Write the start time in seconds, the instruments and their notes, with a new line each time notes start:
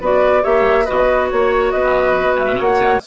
0.00 bassoon B3, clarinet F#4, oboe B4, flute D5
0.42 bassoon A#3, clarinet G4, oboe C#5, flute E5
0.85 bassoon B3, clarinet F#4, oboe B4, flute D#5
1.30 bassoon A#3, flute C#5, oboe C#5
1.71 bassoon B3, oboe B4, flute D#5
2.37 flute E5
2.58 bassoon A#3, oboe C#5, flute F#5